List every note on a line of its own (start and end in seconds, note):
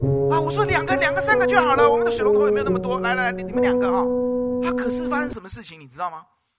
0.01 0.88 C#3
0.88 1.30 C#4
1.30 1.74 B3
1.76 2.18 A#3
2.18 2.62 G#3
2.66 3.53 F#3
3.53 5.29 B3